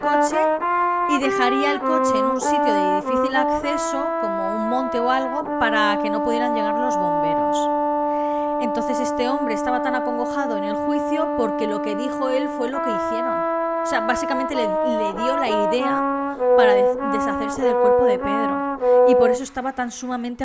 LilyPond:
\new Staff \with { instrumentName = "trombone" } { \time 4/4 \tempo 4 = 99 d'8 dis'8 f'4 g'4 c'4 | d'4 c'8 d'8 e'2~ | e'4 d'2.~ | d'1~ |
d'1~ | d'4 e'2. | dis'4 e'8 dis'8 cis'4 b4 | cis'4 b4 cis'4 b4 | }